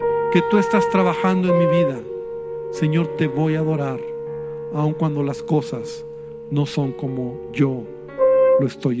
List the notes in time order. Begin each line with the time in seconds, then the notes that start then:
0.00 A#4
1.45 C5
1.94 A#4
8.17 C5